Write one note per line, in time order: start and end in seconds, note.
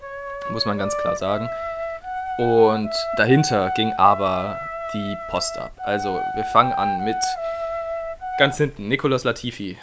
0.00 0.77 C#5
0.77 1.18 D5
1.19 2.00 E5
2.00 2.81 F#5
2.82 3.22 E5
3.23 3.99 F#5
3.99 5.71 E5
5.76 6.57 F#5
6.58 6.97 G5
6.97 7.35 F#5
7.35 8.16 E5
8.18 8.59 F#5